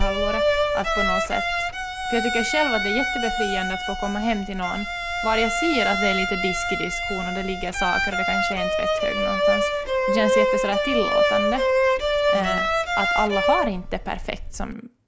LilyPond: \new Staff \with { instrumentName = "violin" } { \time 4/4 \tempo 4 = 140 d''2 e''4 f''4 | fis''1~ | fis''2~ fis''8. f''4~ f''16~ | f''1~ |
f''2 g''4 f''4 | dis''4 d''2 c''4~ | c''4 d''2 c''4 | d''4 e''4 f''4 d''4 | }